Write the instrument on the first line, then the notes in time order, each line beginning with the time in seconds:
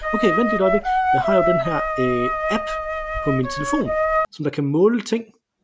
flute
0.01 D#5
0.60 E5
0.83 F#5
1.23 E5
1.63 D#5
3.42 C#5
3.85 D#5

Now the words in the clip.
Okay, vent lige et øjeblik. Jeg har jo den her øh, app på min telefon, som der kan måle ting,